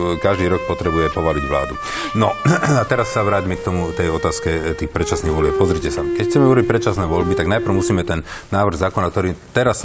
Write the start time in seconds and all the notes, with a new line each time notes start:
0.00 C5
0.83 D5
1.14 D#5
1.73 D5
2.88 C5
3.47 A#4
4.96 G#4
5.22 G4
5.80 F4
6.96 G4
7.54 F4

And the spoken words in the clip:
každý rok potrebuje povaliť vládu. No a teraz sa vráťme k tomu, tej otázke e, tých predčasných volieb. Pozrite sa, keď chceme uvoriť predčasné voľby, tak najprv musíme ten návrh zákona, ktorý teraz